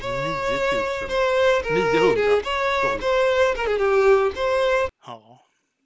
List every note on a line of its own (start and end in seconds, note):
0.00 1.08 C#5
1.08 1.62 C5
1.63 2.15 A#4
2.15 2.43 G#4
2.43 2.98 C#5
3.00 3.55 C5
3.55 3.66 A#4
3.66 3.78 G#4
3.78 4.32 G4
4.35 4.89 C5